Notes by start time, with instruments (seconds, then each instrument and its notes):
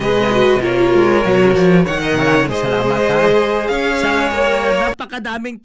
0.00 cello G#3, viola G#4, violin B4 D#5
0.31 viola F#4
0.60 cello A#3, viola F4, violin A#4 C#5
0.94 cello G#3
1.24 cello F#3, viola F#4
1.54 cello F3
1.84 cello D#3, viola A#4, violin C#5 F#5
2.01 violin D#5
2.18 violin C#5
2.45 cello G#3, viola G#4, violin C5 D#5
3.67 cello C#4, violin C#5 F5
4.32 cello A#3, viola A#4, violin C#5